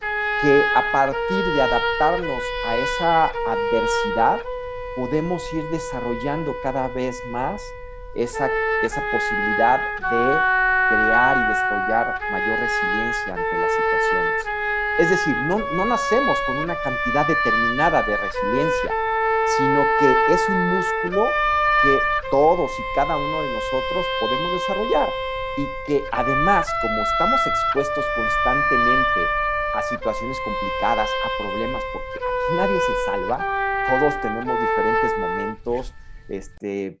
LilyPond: \new Staff \with { instrumentName = "oboe" } { \time 4/4 \tempo 4 = 54 gis'4 ais'4 b'4 ais'4 | b'2.~ b'8 a'8 | gis'4 fis'2 gis'4 | a'4 gis'4 cis''4 d''4~ |
d''8 b'8 a'2 d''4 | c''2.~ c''8 d''8 | e''4 d''2 c''4~ | c''4 b'4 g'4 a'4 | }